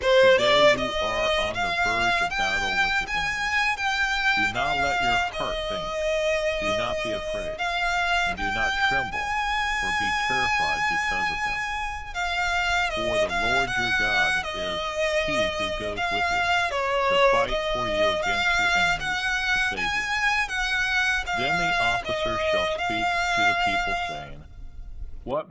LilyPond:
\new Staff \with { instrumentName = "violin" } { \time 4/4 \tempo 4 = 79 c''8 d''8 dis''4 f''4 g''4 | gis''4 g''4 f''4 dis''4~ | dis''2 f''4 g''4 | gis''1 |
f''4 dis''8 f''8 fis''4 dis''4~ | dis''4 f''4 cis''4 dis''4 | f''4 fis''4 gis''4 fis''4 | f''4 dis''4 f''2 | }